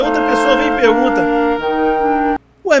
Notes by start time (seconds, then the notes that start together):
0.00 A3 D#4 C5 F5
0.81 A#3 D4 A#4
1.57 D#3 D#4 G5
1.99 D4